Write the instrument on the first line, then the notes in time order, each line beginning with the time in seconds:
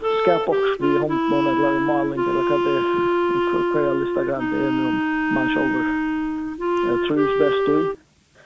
clarinet
0.00 A4
0.49 G4
0.78 F4
1.06 E4
2.13 F4
4.36 D#4
6.57 F4
7.14 G4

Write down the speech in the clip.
skapa också vi håndmån eller vi maling eller vad det är. Vad jag listar grann det är nu om man själv uh, trus bäst i.